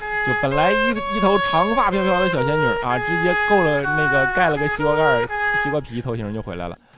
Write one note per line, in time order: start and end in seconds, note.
0.00 0.48 G#4
0.50 0.94 C5
0.94 1.90 C#5
1.91 2.36 C5
2.36 2.84 A#4
2.89 3.82 G#4
3.82 4.54 F#4
4.55 4.78 G#4
4.78 5.26 A#4
5.29 5.77 G#4